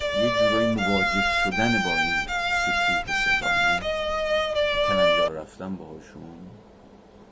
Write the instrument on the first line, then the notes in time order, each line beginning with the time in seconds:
violin
0.00 D5
0.77 F5
1.51 G5
2.28 F5
3.07 G5
3.42 F5
3.81 D#5
4.55 D5